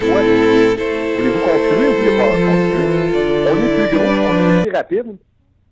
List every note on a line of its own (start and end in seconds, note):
0.00 0.78 A2
0.00 0.75 C4
0.00 0.75 E4
0.00 0.77 A4
0.75 1.18 A3
0.75 2.31 E4
0.75 3.87 A4
0.75 3.11 C5
1.21 1.56 A#3
1.56 1.95 A3
1.96 2.30 G3
2.30 2.69 F3
2.30 3.50 F4
2.73 3.12 E3
3.13 3.91 D3
3.13 4.65 D5
3.50 3.89 E4
3.90 4.28 G3
3.90 4.65 D4
3.90 4.65 B4
4.28 4.65 F3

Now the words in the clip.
choix, là. Voulez-vous continuer ou vous voulez pas continuer? On est plus gros, on est aussi rapide,